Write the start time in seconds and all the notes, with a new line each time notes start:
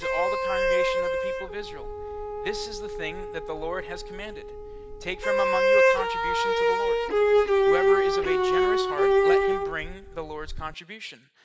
0.00 C5
1.48 G#4
5.22 C5
5.97 A#4
7.10 G#4
7.48 G4
8.25 F#4
8.96 G4